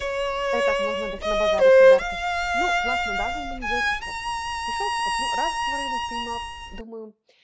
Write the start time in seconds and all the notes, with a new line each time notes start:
0.00 C#5
1.21 D#5
1.59 C5
1.98 F5
3.61 G#5
4.01 A#5